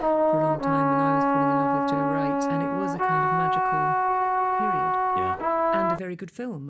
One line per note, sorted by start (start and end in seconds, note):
0.00 0.59 D#4
0.59 2.98 C#4
2.98 5.38 F#4
5.40 5.99 E4